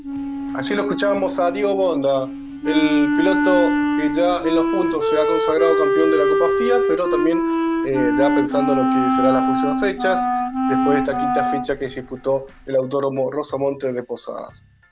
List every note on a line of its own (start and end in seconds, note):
0.00 2.62 C#4
2.62 4.37 D4
4.40 4.97 E4
4.97 5.56 A4
5.56 7.00 G4
7.00 7.28 F4
7.28 7.87 E4
7.92 8.48 D4
8.48 9.93 C4
9.94 10.50 B3
10.50 11.08 C4
11.08 11.66 B3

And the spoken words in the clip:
Así lo escuchábamos a Diego Bonda, el piloto que ya en los puntos se ha consagrado campeón de la Copa FIA, pero también eh, ya pensando en lo que serán las próximas fechas, después de esta quinta fecha que disputó el autódromo Rosamonte de Posadas.